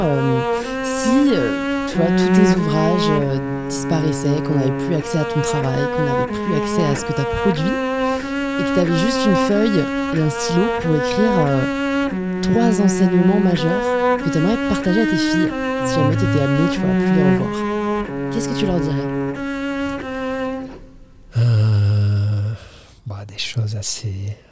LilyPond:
\new Staff \with { instrumentName = "cello" } { \time 4/4 \tempo 4 = 93 ais4 c'4 cis'4 fis4 | gis4 cis2~ cis8. ais16~ | ais8. b4 gis4 ais4 c'16~ | c'8. cis'4 c'4 cis'4 ais16~ |
ais8. b4 cis'4 fis4~ fis16~ | fis4 b4 cis'4 dis'4 | c'4 cis'4 fis4 gis4 | cis2 cis'4 c'4 | }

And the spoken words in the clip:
Euh, si, euh, tu vois, tous tes ouvrages euh, disparaissaient, qu'on n'avait plus accès à ton travail, qu'on n'avait plus accès à ce que tu as produit, et que tu avais juste une feuille et un stylo pour écrire trois enseignements majeurs que tu aimerais partager à tes filles, si jamais tu étais amené, tu vois, à plus les revoir, qu'est-ce que tu leur dirais? Bah, Des choses assez